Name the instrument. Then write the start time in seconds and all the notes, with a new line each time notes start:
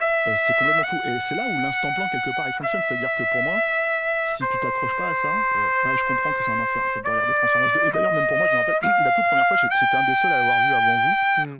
trumpet
0.00 E5
0.83 F#5
2.62 E5
4.41 C5
7.03 D5
7.93 D#5
8.82 F5
9.70 G5